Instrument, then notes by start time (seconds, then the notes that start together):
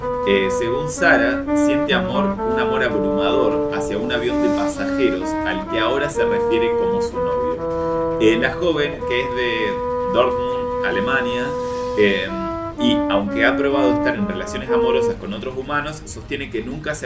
bassoon
0.00 B3
0.96 C#4
1.45 D4
1.89 F#3
2.12 G3
2.36 A3
2.86 D3
4.26 D4
4.74 C#4
5.19 D#4
5.65 E4
6.14 A#3
7.13 B3
7.55 E3
8.98 B3
12.26 E4
12.76 D4
13.24 C#4
13.69 D4
14.15 G#3
14.66 A#3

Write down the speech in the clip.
Eh, según Sara, siente amor, un amor abrumador hacia un avión de pasajeros al que ahora se refiere como su novio. Eh, la joven, que es de Dortmund, Alemania, eh, y aunque ha probado estar en relaciones amorosas con otros humanos, sostiene que nunca se